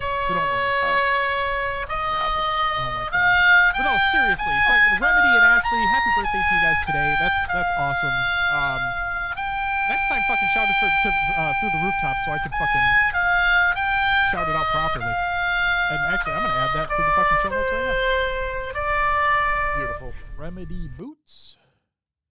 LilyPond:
\new Staff \with { instrumentName = "oboe" } { \time 4/4 \tempo 4 = 96 cis''2. dis''4~ | dis''4 f''4 g''4 gis''4 | f''4 ais''4 gis''4 g''4 | f''2. g''4~ |
g''1 | gis''4 f''4 g''4 dis''4 | f''2 dis''4 d''4 | c''2 d''2 | }